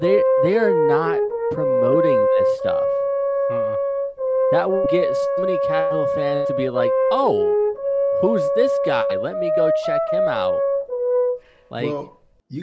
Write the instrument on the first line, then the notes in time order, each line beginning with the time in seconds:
horn
0.00 C5
0.51 A#4
1.03 G#4
1.30 A#4
1.54 C5
2.58 C#5
4.17 C5
4.66 C#5
6.73 C5
7.23 G#4
7.75 C#5
9.31 D#5
9.82 E5
10.07 D#5
10.33 C#5
10.88 B4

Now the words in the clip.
they they are not promoting this stuff. Uh-uh. That will get so many casual fans to be like, "Oh, who's this guy? Let me go check him out." Like, well, you